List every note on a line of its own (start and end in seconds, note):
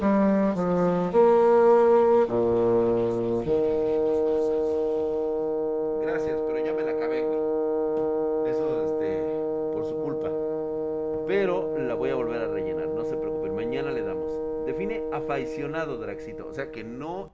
0.00 0.55 G3
0.55 1.12 F3
1.12 2.27 A#3
2.28 3.43 A#2
3.44 17.28 D#3